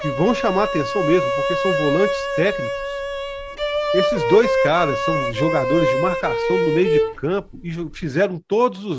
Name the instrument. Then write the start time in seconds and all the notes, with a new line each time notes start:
violin
0.00 C#5
3.57 D5
4.15 A#4
4.40 C5
4.74 C#5
5.34 C5
6.22 A#4
6.83 A4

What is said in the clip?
que vão chamar atenção mesmo, porque são volantes técnicos. Esses dois caras são jogadores de marcação no meio de campo e fizeram todos os